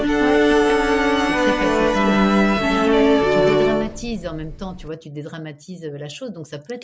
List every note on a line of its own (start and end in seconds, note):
0.00 0.64 D4
0.00 2.58 D4
0.00 1.32 A4
0.08 1.94 F#5
0.69 1.33 C#4
1.32 1.61 B3
1.32 2.60 B4
1.61 1.93 A3
1.94 2.57 G3
1.94 2.90 E5
2.57 3.20 A3
2.57 3.22 C#4
2.57 3.87 A4
2.92 3.87 D5
3.21 3.85 D3
3.21 3.86 F#4